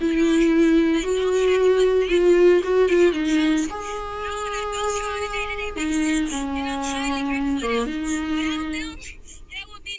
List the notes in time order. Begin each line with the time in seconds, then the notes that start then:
0.00 E4
1.03 F#4
2.09 F4
2.63 F#4
2.89 F4
3.12 D#4
3.70 G#4
5.76 D#4
6.31 C#4
7.62 A#3
7.86 D#4